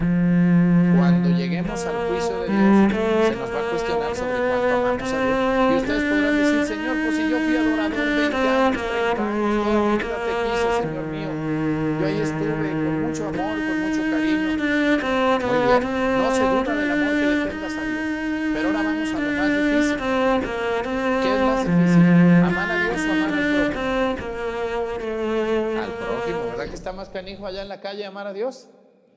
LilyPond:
\new Staff \with { instrumentName = "cello" } { \time 4/4 \tempo 4 = 72 f2 ais4 g8 a8 | ais4 b4 c'4 d'4 | dis'4. d'8 c'8 ais8 gis4 | ais4 dis2. |
dis'4. d'8 c'8 b8 c'4 | d'4 dis'2 d'4 | c'8 ais8 c'4 f4 f'8 dis'8 | d'8 c'8 ais4 a4 ais4 | }